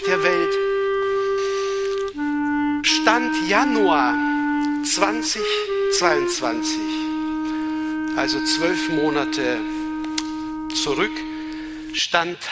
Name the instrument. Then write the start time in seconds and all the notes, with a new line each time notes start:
clarinet
0.00 G4
2.13 D4
2.84 D#4
3.52 D4
4.91 D#4
5.34 G#4
5.66 G4
5.99 F4
6.35 D#4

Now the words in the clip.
der Welt. Stand Januar 2022, also zwölf Monate zurück, stand,